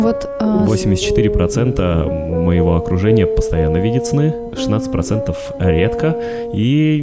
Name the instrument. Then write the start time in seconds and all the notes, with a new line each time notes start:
tuba
0.00 C#4
0.52 F#3
1.01 G#3
1.54 C#3
2.04 C#4
2.31 B3
2.55 A#3
3.04 A3
3.53 A#3
4.56 C4
5.10 C#4
5.60 A#3